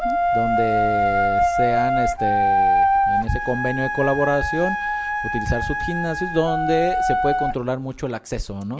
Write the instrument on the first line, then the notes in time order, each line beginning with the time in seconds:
flute
0.00 F5
2.16 G5
3.26 G#5
6.44 F#5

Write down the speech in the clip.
donde sean este en ese convenio de colaboración utilizar subgimnasios donde se puede controlar mucho el acceso, ¿no?